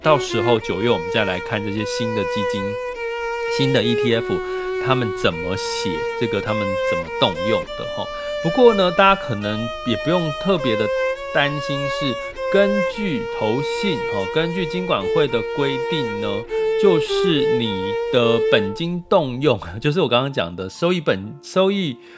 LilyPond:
\new Staff \with { instrumentName = "violin" } { \time 4/4 \tempo 4 = 102 fis'8 f'8 ais'2 b'4~ | b'4 ais'4. gis'8 fis'4~ | fis'4 ais'2 c''4 | ais'8 c''8 d''2. |
dis''2 c''4 cis''4~ | cis''4 c''4 ais'2~ | ais'4. a'8 ais'2 | a'4 g'8 a'8 ais'4 a'4 | }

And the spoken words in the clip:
到时候九月我们再来看这些新的基金、新的 ETF，他们怎么写这个，他们怎么动用的哈。不过呢，大家可能也不用特别的担心，是根据投信哈，根据金管会的规定呢，就是你的本金动用， 就是我刚刚讲的收益本收益。